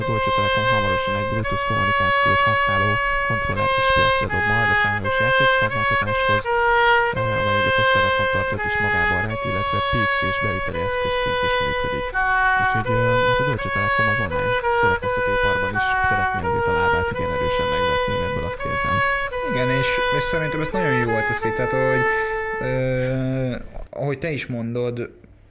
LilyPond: \new Staff \with { instrumentName = "oboe" } { \time 4/4 \tempo 4 = 84 c''2 cis''2~ | cis''4 c''4 gis'4 c''4 | cis''8 c''8 ais'4 c''2 | gis'4 cis''2 b'4~ |
b'4 fis'4 b'4 cis''4 | b'8 ais'8 b'4 fis'4 ais'4 | b'2 cis''4 b'4~ | b'4 a'8 gis'8 a'2 | }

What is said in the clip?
A Deutsche Telekom hamarosan egy Bluetooth kommunikációt használó kontrollert is piacra dob majd a felhős játékszolgáltatáshoz, amely egy okos telefontartót is magában rejt, illetve PC-s beviteli eszközként is működik. Úgyhogy hát a Deutsche Telekom az online szórakoztatóiparban is szeretné azért a lábát igen erősen megvetni, én ebből azt érzem. Igen, és, és szerintem ezt nagyon jól teszi, tehát hogy ö, ahogy te is mondod,